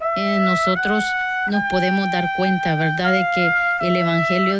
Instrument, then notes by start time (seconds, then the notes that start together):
trumpet
0.00 E5
0.75 F#5
1.52 G5
3.03 F5
3.79 E5